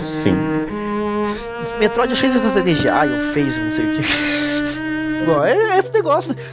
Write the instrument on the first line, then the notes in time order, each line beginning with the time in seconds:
cello
0.00 D#3
0.69 G#3
1.36 A#3
1.99 C4
2.69 D4
3.37 D#4
4.06 D4
4.73 D#4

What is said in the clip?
Sim. Metroid é cheio dessa energia. Ion fez não sei o que. Bom, é, é, esse negócio.